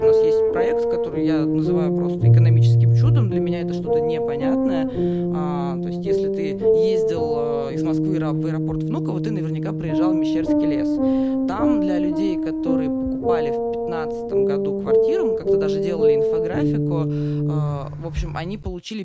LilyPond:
\new Staff \with { instrumentName = "tuba" } { \time 4/4 \tempo 4 = 109 a4 ais4 dis4 f4 | ais,2 f4 ais4 | c'4 f2 g4 | a4 ais4 dis2~ |
dis2 dis'4 d'4 | c'4 d'4 dis'4 c'4 | ais2 g4 a4 | g4 a4 d2 | }